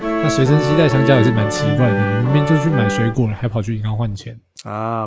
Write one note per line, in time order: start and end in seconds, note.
0.00 0.44 A3
0.00 0.46 E4
0.00 0.44 C#5
0.00 0.47 E5
0.44 0.67 D3
0.44 0.90 F#4
0.44 1.76 A4
0.44 0.87 D5
0.68 0.90 F#3
0.87 1.11 A3
0.87 1.34 E4
0.87 1.32 C#5
1.11 1.33 G3
1.34 1.56 F#3
1.34 3.13 D4
1.34 1.79 D5
1.57 1.79 D3
1.76 2.24 G3
1.76 2.21 G4
1.76 2.23 B4
2.25 2.66 F#3
2.25 2.71 A4
2.25 2.68 D5
2.66 3.11 G3
2.66 3.16 G4
2.66 3.13 B4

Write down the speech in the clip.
那随身携带香蕉也是蛮奇怪的。你明明就去买水果了，还跑去银行换钱啊？